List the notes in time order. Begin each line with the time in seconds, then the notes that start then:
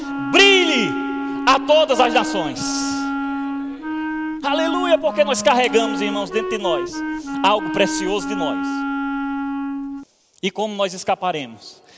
0.00 C#4
1.90 D#4
2.53 C#4
3.78 D#4
4.40 C#4
5.01 G#3
5.63 C#4
6.27 F#4
6.60 F4
6.89 D#4
7.22 C#4
7.54 D#4
8.15 C#4